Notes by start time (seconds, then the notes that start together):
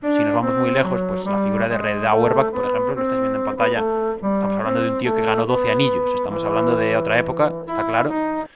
0.02 D4
0.41 C4
0.83 F#3
1.24 G3
1.69 G#3
2.10 A3
2.52 B3
2.94 C4
3.56 B3
3.74 A3
4.22 G3
4.63 C4
5.04 A3
5.46 B3
6.28 E3
7.66 E4
8.08 D#4